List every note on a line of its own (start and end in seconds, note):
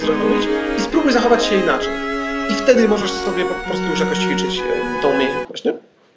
0.00 0.45 G#3
0.00 0.45 B3
0.00 0.89 D#4
0.00 0.90 G#4
0.45 0.90 A#3
0.45 0.91 C#4
0.89 1.81 C4
0.89 1.80 D#4
0.89 2.70 G#4
0.89 1.81 D#5
1.80 3.62 C#4
1.80 2.74 C#4
1.80 2.72 E5
2.73 3.65 A#3
2.73 3.63 F#4
2.73 4.55 F#5
3.63 4.55 F#3
3.63 5.45 F#4
3.63 4.54 A#4
4.55 5.45 B3
4.55 5.45 B4
4.55 5.45 G#5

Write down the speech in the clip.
zrobić i spróbuj zachować się inaczej i wtedy możesz sobie po prostu już jakoś ćwiczyć tą umiejętność, nie?